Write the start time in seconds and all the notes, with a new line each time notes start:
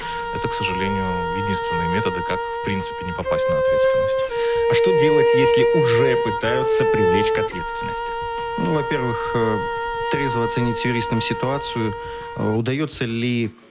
0.00 A#4
3.24 C5
4.29 A#4
6.42 A4
7.51 A#4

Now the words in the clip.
Это, к сожалению, единственные методы, как, в принципе, не попасть на ответственность. А что делать, если уже пытаются привлечь к ответственности? Ну, во-первых, э, трезво оценить с юристом ситуацию. Э, удается ли